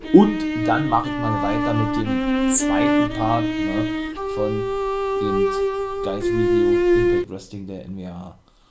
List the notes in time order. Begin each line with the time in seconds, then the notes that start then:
0.03 D#4
1.03 D4
2.05 C4
2.59 D4
3.09 D#4
4.15 G4
6.21 F4